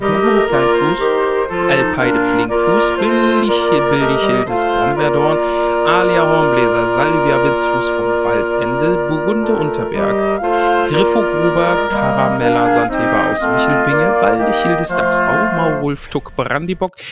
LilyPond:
<<
  \new Staff \with { instrumentName = "flute" } { \time 4/4 \tempo 4 = 121 dis''4 d''8 c''2~ c''8 | ais'4 d''4 c''4 d''4 | dis''4 f''4 d''2~ | d''1~ |
d''1 | dis''4 f''4 d''2 | dis''4 f''4 dis''2 | d''4 dis''4 c''2 | }
  \new Staff \with { instrumentName = "oboe" } { \time 4/4 ais'2. a'4 | f'4 ais'4 c''4 ais'4~ | ais'4 c''4 ais'2~ | ais'1~ |
ais'1~ | ais'4 c''4 ais'2~ | ais'4. gis'8 g'4 f'4~ | f'4 g'4 f'2 | }
  \new Staff \with { instrumentName = "clarinet" } { \time 4/4 g'4 f'4 g'4 f'8 dis'8 | d'4 f'2. | g'4 f'2.~ | f'1~ |
f'1 | g'4 f'2. | ais4 d'4 dis'4 c'4 | ais2 a2 | }
  \new Staff \with { instrumentName = "bassoon" } { \time 4/4 g8 a8 ais4 dis4 f4 | ais,4 ais4 a4 ais4 | a8 g8 a4 ais2~ | ais1~ |
ais2. a4 | g4 a4 ais4. gis8 | g4 ais4 c'4 a4 | ais4 dis4 f2 | }
>>